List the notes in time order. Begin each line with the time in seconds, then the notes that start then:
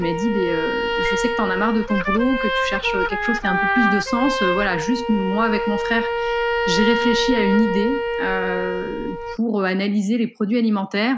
0.00 A#4
1.88 C5
2.04 D5
2.18 C5
2.82 A#4
3.09 G#4
3.42 G4
4.05 C5
4.69 A#4